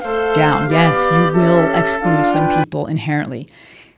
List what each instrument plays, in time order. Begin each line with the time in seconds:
0.00 bassoon A3, clarinet A4, oboe C5, flute F5
0.66 bassoon B3, clarinet G4, oboe D5
1.32 bassoon C#4, oboe A4, flute E5
2.00 bassoon D4, clarinet F4, flute F5
2.32 oboe B4, flute G5